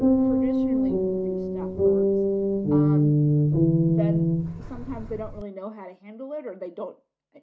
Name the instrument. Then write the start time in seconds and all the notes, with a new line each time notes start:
tuba
0.00 C4
0.88 F#3
1.77 G3
2.64 D3
3.53 E3